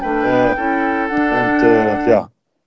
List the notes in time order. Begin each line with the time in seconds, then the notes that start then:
0.00 A3 D4 B4 G5
0.29 B3
0.56 C#4 E4 A4
1.07 D4 F#5